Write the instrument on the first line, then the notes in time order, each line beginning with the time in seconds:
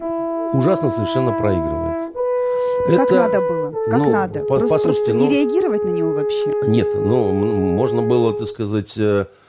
horn
0.00 E4
2.14 B4
3.73 A4
4.31 G#4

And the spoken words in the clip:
ужасно совершенно проигрывает. Как Это, надо было? Как ну, надо? по- просто, послушайте, просто не ну, реагировать на него вообще. нет, ну, можно было, так сказать, э,